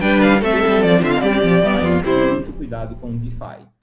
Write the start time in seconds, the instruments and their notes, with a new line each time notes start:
0.00 cello G3, viola D4, violin B4 G5
0.21 violin F5
0.40 cello A3, viola C4, violin A4 E5
0.66 cello G3
0.82 cello F3, violin D5
1.01 cello D3, violin F4 E5
1.10 violin F5
1.21 cello G3, violin G4 D5
1.43 cello F3
1.63 cello G3, viola B3
1.80 cello F2, violin F4
2.03 cello C3, viola G3, violin E4 C5